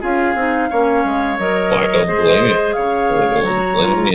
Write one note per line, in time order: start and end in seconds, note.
0.00 0.34 C#4
0.00 0.34 F4
0.00 0.68 G#4
0.00 1.39 F5
0.34 0.68 C4
0.34 0.70 D#4
0.70 1.04 A#3
0.70 1.38 C#4
0.70 2.06 C#5
1.04 1.38 G#3
1.38 2.06 F#3
1.38 2.07 A#4
1.38 2.73 D#5
2.07 2.75 G#3
2.07 3.42 G#4
2.07 2.75 C5
2.73 3.41 C#3
2.73 4.11 C#5
2.73 3.41 F5
3.41 4.10 F#3
3.41 3.77 F#4
3.41 4.11 A#5
3.80 4.11 F4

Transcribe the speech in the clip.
Oh, I don't blame you. I don't blame you.